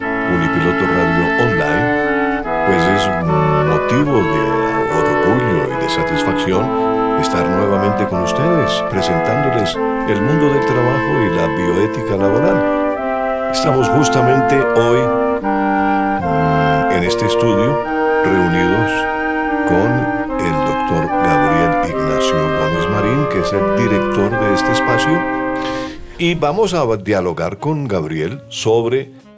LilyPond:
<<
  \new Staff \with { instrumentName = "flute" } { \time 4/4 \tempo 4 = 74 e''2 fis''4 e''4 | d''4 cis''4 b'2 | a'4 c''4 d''4 e''4 | c''2. d''4 |
e''4 f''4 d''4 g''4 | f''4 d''4 g''2~ | g''4 gis''4 g''8 f''8 dis''4 | d''2 c''2 | }
  \new Staff \with { instrumentName = "oboe" } { \time 4/4 a'2. gis'4 | a'8 b'8 cis''8 a'4. gis'4 | e'2 a'4 gis'4 | a'2. g'4~ |
g'4 f'2 ais'4 | c''4 ais'2.~ | ais'4 c''4 d''4 c''4~ | c''4 b'4 g'2 | }
  \new Staff \with { instrumentName = "clarinet" } { \time 4/4 cis'2 d'8 cis'8 b4 | fis'4 e'4 fis'4 e'8 d'8 | c'4. b8 a4 b4 | c'8 d'8 e'2 d'4 |
c'2 ais8 c'8 d'4 | c'4 f'4 dis'2~ | dis'2 d'4 g'4 | gis'4 g'8 f'8 dis'2 | }
  \new Staff \with { instrumentName = "bassoon" } { \time 4/4 a,4 a4 d4 e4 | fis8 gis8 a4 d4 e4 | a,4 a8 g8 f4 e4 | a2. b4 |
c'4 a4 ais4 g4 | a4 ais4 dis4 dis'4 | d'4 c'4 b4 c'4 | f4 g4 c2 | }
>>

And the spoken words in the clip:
Unipiloto Radio Online, pues es motivo de orgullo y de satisfacción estar nuevamente con ustedes, presentándoles el mundo del trabajo y la bioética laboral. Estamos justamente hoy mm, en este estudio reunidos con el doctor Gabriel Ignacio Gómez Marín, que es el director de este espacio, y vamos a dialogar con Gabriel sobre